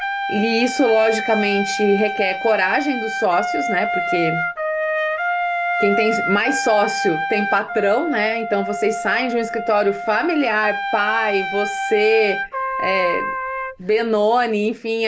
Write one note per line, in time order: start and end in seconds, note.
0.00 3.28 G5
3.31 4.56 F5
4.56 5.17 D#5
5.17 6.42 F5
6.43 7.66 G5
7.66 10.61 F5
10.61 12.49 G5
12.51 13.76 C5